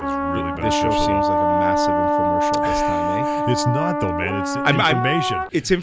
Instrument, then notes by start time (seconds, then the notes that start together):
trombone
0.00 C#4
0.59 D4
4.28 C#4
4.87 F#4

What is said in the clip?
It's really beneficial. This show seems though. like a massive infomercial this time, eh? it's not, though, man. It's I'm- I'm- information. it's you know?